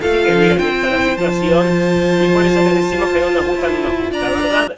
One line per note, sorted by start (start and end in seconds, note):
0.00 0.27 A3
0.00 0.88 F4
0.00 0.56 A4
0.00 0.58 F5
0.27 0.57 F3
0.56 1.16 C4
0.56 4.09 C5
0.56 1.16 G5
0.89 1.18 E4
1.16 2.93 F3
1.16 4.68 F4
1.16 4.11 A5
2.94 3.52 F4
3.56 4.12 E4
4.11 4.68 D4
4.11 4.68 D5
4.11 4.68 A#5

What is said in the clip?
Así que vean esta la situación y por eso les decimos que no nos gusta, no nos gusta, ¿verdad?